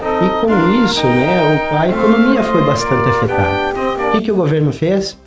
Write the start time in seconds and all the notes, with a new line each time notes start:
0.00 C4 D#4 A4 D#5
0.47 D4 F4 A#4 F5
0.94 D#4 G5
1.86 A3 C4 C5 F5
2.35 F4 D#5
2.76 A#3 D5
2.83 A#4
3.24 B3 D4 G4 G5
3.74 C4 D#5
3.96 A#3 D4 D5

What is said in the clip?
e com isso, né, a economia foi bastante afetada. O que, que o governo fez?